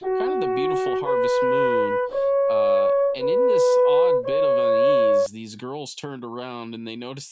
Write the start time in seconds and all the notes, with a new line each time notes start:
0.01 F#4
1.04 B4
2.11 C#5
3.19 B4
4.23 C#5